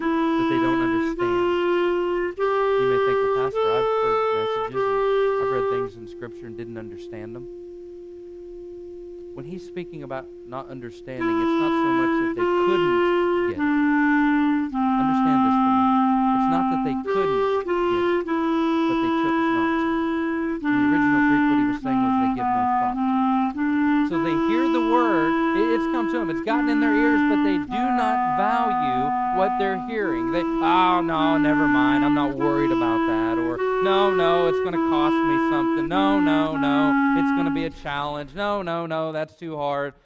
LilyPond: \new Staff \with { instrumentName = "clarinet" } { \time 4/4 \tempo 4 = 51 e'4 f'4 g'4 a'4 | g'4 f'2.~ | f'4. e'4 f'4 d'8~ | d'8 c'2 g'8 f'8 e'8~ |
e'4. d'4 c'8 b8 c'8 | d'8 e'2 d'4 b8~ | b4. e'4 d'4 e'8~ | e'8 fis'4 e'4 d'8 cis'4 | }